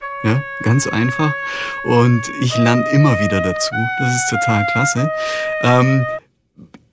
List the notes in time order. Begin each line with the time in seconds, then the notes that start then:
0.01 C#5
2.49 D#5
3.71 F#5
4.33 F5
4.96 D#5